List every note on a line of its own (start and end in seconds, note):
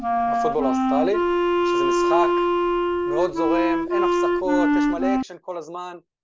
0.00 0.55 A#3
0.56 1.10 C4
1.10 3.30 F4
3.32 3.87 E4
3.87 4.42 F4
4.43 4.96 D4
4.96 5.23 C4